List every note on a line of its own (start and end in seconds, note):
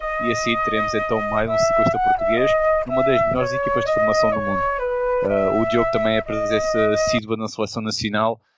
0.00 1.44 D#5
1.46 1.93 E5
1.93 2.17 F#5
2.18 2.36 E5
2.36 2.84 D#5
2.88 3.36 E5
3.38 3.86 C#5
3.86 4.31 D#5
4.31 4.78 C#5
4.78 5.26 B4
5.28 6.24 E5
6.25 7.18 D#5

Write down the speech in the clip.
e assim teremos então mais um ciclista português numa das melhores equipas de formação do mundo. Uh, o Diogo também é presença assídua na seleção nacional